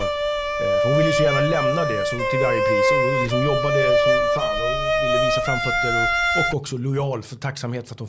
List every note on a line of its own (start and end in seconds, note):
0.00 2.18 D5
2.18 3.27 C5
3.30 4.38 D5
4.38 5.44 D#5
5.44 6.54 F5